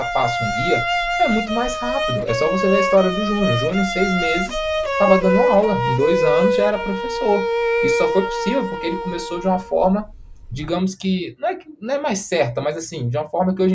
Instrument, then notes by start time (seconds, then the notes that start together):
violin
0.00 F5
1.47 D#5
2.27 C#5
2.97 D#5
3.73 F5
4.50 D#5
4.85 C#5
5.21 B4
5.62 A#4
5.99 B4
6.72 A#4